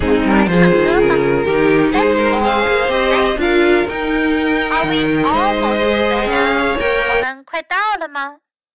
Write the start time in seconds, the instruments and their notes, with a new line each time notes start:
0.00 cello G#3, viola C4, violin D#4 G#4
0.24 cello G3, violin A#4
0.47 cello F3, viola F4, violin G#4 C5
0.73 cello D#3
0.96 cello C#3, violin A#4
1.44 cello D#3, viola D#4, violin G4
1.91 cello G#3, violin G#4 C5
2.17 violin A#4
2.40 viola G#4, violin C5 F5
2.67 cello A#3
2.88 cello C4, viola G4, violin D#5
3.36 cello D4, viola F4, violin A#4 F5
3.88 cello D#4, viola D#4, violin G5
4.83 cello D#3
5.32 cello G#3, violin C5 D#5
5.82 viola G#4
6.26 cello C#4, violin C#5 F5
6.79 cello A#3, viola A#4, violin G5